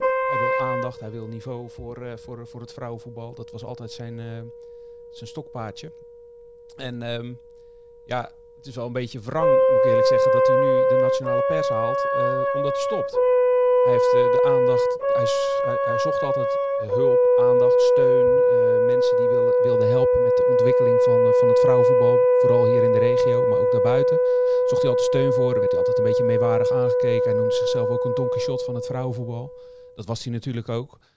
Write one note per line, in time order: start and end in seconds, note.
0.00 0.94 C5
0.94 9.37 A#4
9.38 11.23 C5
11.23 13.11 C#5
13.13 15.00 B4
15.00 16.87 C#5
16.88 30.01 B4